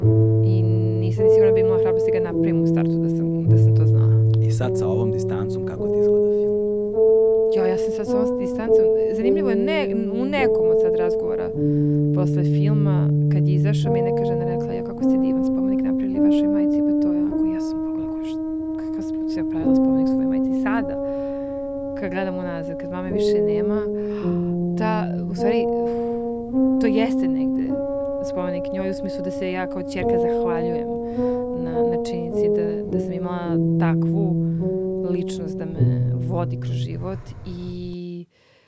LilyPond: \new Staff \with { instrumentName = "tuba" } { \time 4/4 \tempo 4 = 52 a,4 a4 e4 a,4 | fis4 gis4 a4 b8 a8 | g4 a4 d2 | ais4 c'4 d'4 dis'4~ |
dis'4 c'4 cis'2 | gis4 f4 ais4 c'4 | cis'2 ais4 b8 ais8 | gis8 fis8 e4 fis4 b,4 | }